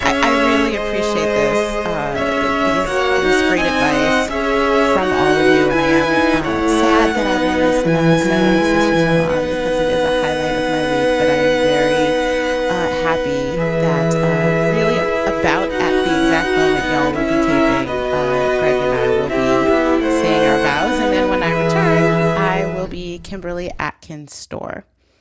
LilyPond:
<<
  \new Staff \with { instrumentName = "violin" } { \time 4/4 \tempo 4 = 84 e''4 dis''2 e''4 | fis''4 gis''8 fis''8 e''4 fis''4 | gis''4 fis''2 gis''4~ | gis''4 fis''2.~ |
fis''2. e''4~ | e''2 fis''2 | e''4 dis''2 e''4 | fis''2 e''2 | }
  \new Staff \with { instrumentName = "violin" } { \time 4/4 cis''4 c''2 cis''4~ | cis''4 dis''4 cis''4. b'8~ | b'4 cis''4 b'2~ | b'1~ |
b'1~ | b'1~ | b'8 ais'8 b'4. a'8 g'4 | c''4 b'2. | }
  \new Staff \with { instrumentName = "viola" } { \time 4/4 gis'1 | fis'4 dis'4 gis'4 fis'4 | e'8 dis'8 e'4 dis'4 e'4~ | e'4 dis'2.~ |
dis'2. gis'4~ | gis'2 fis'8 e'8 fis'8 dis'8 | e'4 fis'2 e'4~ | e'4 dis'4 gis'2 | }
  \new Staff \with { instrumentName = "cello" } { \time 4/4 cis'4 gis2 cis'4 | ais8 dis'8 c'4 cis'4 dis'4 | e'4 a4 b4 e8 fis8 | gis8 e8 b2.~ |
b2. e4~ | e4 e'4 dis'8 cis'8 dis'8 b8 | cis'4 b2 c'8 b8 | a4 b4 e2 | }
>>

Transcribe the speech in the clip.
I, I really appreciate this, uh, these this great advice from all of you. And I am uh, sad that I will miss an episode of Sisters in Law because it is a highlight of my week. But I am very uh, happy that uh, really about at the exact moment y'all will be taping, uh, Greg and I will be saying our vows. And then when I return, I will be Kimberly Atkins' Stohr.